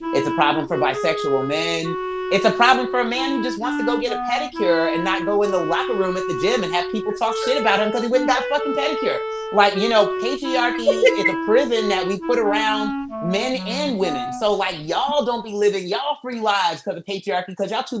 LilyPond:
\new Staff \with { instrumentName = "clarinet" } { \time 4/4 \tempo 4 = 133 e'4. fis'8 gis'2 | fis'2. e'4 | d'4 b4 e'2 | fis'1 |
a'2 d'8 b'8 a'4~ | a'4. g'8 fis'4 e'4 | fis'8 e'4. fis'4 e'8 d'8 | cis'4 a4 fis4 b4 | }